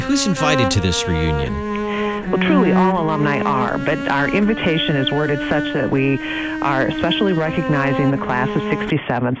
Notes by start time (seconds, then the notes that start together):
0.00 C#4
0.36 C4
0.72 A#3
1.47 G#3
2.26 F#3
2.95 G#3
3.68 C#4
4.43 D4
5.96 D#4
7.43 C4
8.14 G#3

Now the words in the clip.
Who's invited to this reunion? Well, truly, all alumni are, but our invitation is worded such that we are especially recognizing the class of 67.